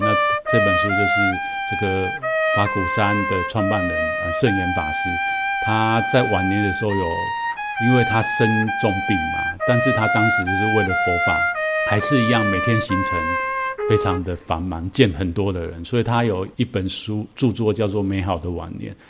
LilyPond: \new Staff \with { instrumentName = "trumpet" } { \time 4/4 \tempo 4 = 135 d''4 dis''4 f''4 g''4~ | g''4 dis''4 c''2 | dis''2 g''2~ | g''2.~ g''8 ais''8~ |
ais''4 gis''8 g''4 gis''4 g''8~ | g''4. dis''4 f''4 g''8~ | g''8 f''4. dis''4 d''4~ | d''4 c''2 gis'4 | }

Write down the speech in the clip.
那这本书就是这个。法鼓山的创办人啊，圣严法师，他在晚年的时候有，因为他生重病嘛，但是他当时就是为了佛法，还是一样每天行程非常的繁忙，见很多的人，所以他有一本书著作叫做《美好的晚年》。